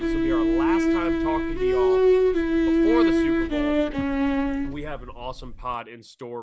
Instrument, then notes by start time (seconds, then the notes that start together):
viola
0.00 E4
1.56 F#4
2.34 E4
3.50 D4
3.92 C#4